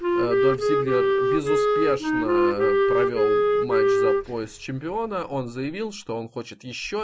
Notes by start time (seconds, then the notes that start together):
0.00 F4
0.28 G4
0.58 G#4
0.84 G4
1.42 G#4
1.99 D#4
2.25 F4
2.56 G4
3.12 G#4
3.67 G4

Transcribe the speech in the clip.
э, Дольф Зиглер безуспешно провел матч за пояс чемпиона, он заявил, что он хочет еще